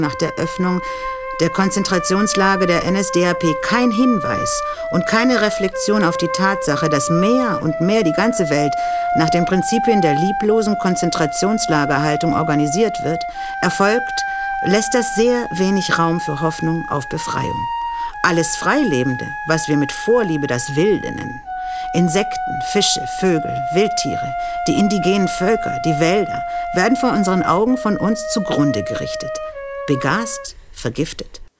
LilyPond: \new Staff \with { instrumentName = "flute" } { \time 4/4 \tempo 4 = 63 c''2 d''4 c''4 | d''4 e''4 c''4 d''4 | e''4 f''4 g''4 f''4~ | f''2 g''2 |
gis''2 ais''4 gis''4~ | gis''2~ gis''8 fis''4.~ | fis''8 f''2.~ f''8~ | f''4 dis''2 cis''4 | }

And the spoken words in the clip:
nach der Öffnung der Konzentrationslage der NSDAP kein Hinweis und keine Reflexion auf die Tatsache, dass mehr und mehr die ganze Welt nach den Prinzipien der lieblosen Konzentrationslagerhaltung organisiert wird, erfolgt, lässt das sehr wenig Raum für Hoffnung auf Befreiung. Alles Freilebende, was wir mit Vorliebe das Wilde nennen, Insekten, Fische, Vögel, Wildtiere, die indigenen Völker, die Wälder, werden vor unseren Augen von uns zugrunde gerichtet, begast, vergiftet,